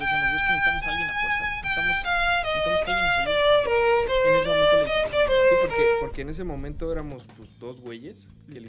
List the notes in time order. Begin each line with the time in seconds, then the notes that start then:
0.00 G5
0.81 G#5
1.63 G5
2.04 F5
2.43 D#5
2.86 F5
3.25 D5
3.65 A#4
4.07 C5
4.44 D5
4.86 D#5
5.12 D5
5.27 C5
5.69 A#4